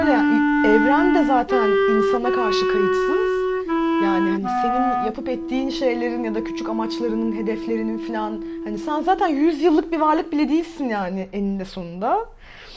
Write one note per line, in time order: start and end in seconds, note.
0.00 1.45 D4
1.48 2.21 G4
2.21 3.65 F#4
3.65 4.38 E4
4.40 5.12 B3
5.12 10.97 E4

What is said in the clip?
öyle. Yani evren de zaten insana karşı kayıtsız. Yani hani senin yapıp ettiğin şeylerin ya da küçük amaçlarının, hedeflerinin falan hani sen zaten 100 yıllık bir varlık bile değilsin yani eninde sonunda.